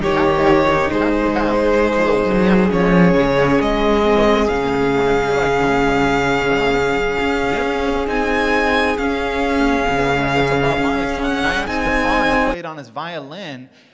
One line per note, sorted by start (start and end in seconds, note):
0.00 0.90 D#3
0.00 2.69 D#4
0.00 0.90 G4
0.00 0.90 C#5
0.90 2.25 G#3
0.90 12.54 G#4
0.90 2.70 C5
2.25 2.69 F#3
2.69 3.13 F3
2.69 4.02 C#4
2.69 3.61 C#5
3.13 3.58 C#3
3.60 4.48 G#3
3.60 4.48 D#5
4.02 4.47 C4
4.48 7.17 C#3
4.48 8.06 C#4
4.48 8.06 F5
7.20 8.07 C#4
8.06 8.96 C4
8.06 8.96 D#4
8.06 8.97 G#5
8.97 9.87 C#4
8.97 11.67 C#4
8.97 11.21 F5
9.89 10.77 C#3
10.77 11.66 C#4
11.21 11.66 F#5
11.67 12.54 C4
11.67 12.54 D#4
11.67 12.54 G#5